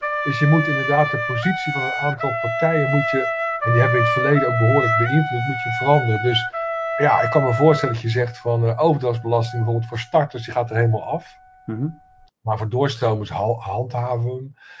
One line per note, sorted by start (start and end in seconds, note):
0.01 1.42 D5
1.42 2.15 F#5
2.19 3.60 E5
3.60 4.32 D5
4.34 5.05 E5
5.05 6.50 F#5
6.52 7.96 E5
7.96 12.29 F#5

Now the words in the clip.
is je moet inderdaad de positie van een aantal partijen moet je, en die hebben in het verleden ook behoorlijk beïnvloed, moet je veranderen. Dus ja, ik kan me voorstellen dat je zegt van uh, overdrachtsbelasting bijvoorbeeld voor starters, die gaat er helemaal af. Mm -hmm. Maar voor doorstromers handhaven